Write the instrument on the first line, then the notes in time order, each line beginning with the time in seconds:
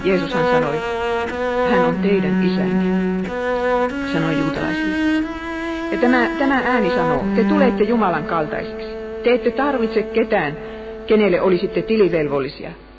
cello
0.00 C#4
0.31 B3
0.63 A#3
1.30 B3
1.93 F#3
3.28 B3
3.90 C#4
4.58 D#4
5.22 E4
6.54 B3
7.20 G3
7.82 A3